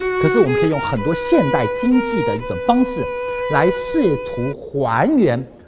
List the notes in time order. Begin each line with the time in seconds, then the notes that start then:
0.00 F#4
0.46 G#4
0.71 A#4
0.96 B4
1.91 A#4
2.39 B4